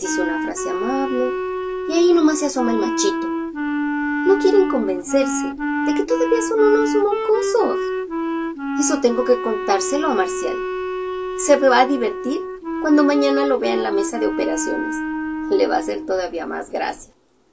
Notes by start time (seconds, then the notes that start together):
0.02 D#4
0.53 F#4
2.54 E4
3.52 D4
5.04 C#4
5.55 D4
6.05 E4
6.53 D4
7.08 A4
7.31 G4
7.56 F#4
8.06 E4
8.54 C#4
9.05 F#4
12.61 E4
12.86 F#4
13.10 G#4
13.59 F#4
13.85 E4
14.10 D#4